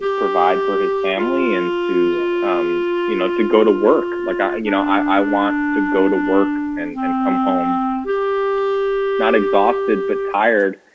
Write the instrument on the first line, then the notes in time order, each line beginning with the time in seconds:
clarinet
0.01 G4
1.15 F4
4.63 D4
6.93 C4
8.05 G4